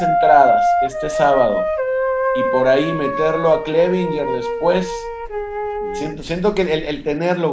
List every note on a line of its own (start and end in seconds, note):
0.00 0.88 F5
0.90 1.77 D#5
1.77 2.64 C5
2.64 3.51 C#5
3.51 5.28 A#4
5.29 6.17 G#4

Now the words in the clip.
entradas este sábado y por ahí meterlo a Clevinger después, siento, siento que el, el tenerlo